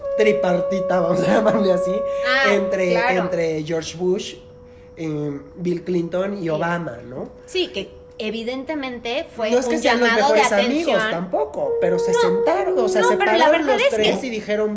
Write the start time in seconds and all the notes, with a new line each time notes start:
0.00 C#5
3.54 B4
11.64 A#4
12.53 F#4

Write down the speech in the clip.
tripartita, vamos a llamarle así, Ah, entre, claro. entre George Bush, eh, Bill Clinton y Sí. Obama, ¿no? Sí, que evidentemente fue no es que un sean los llamado de mejores atención. amigos tampoco, pero se sentaron, o sea, no, se pararon los que- tres y dijeron,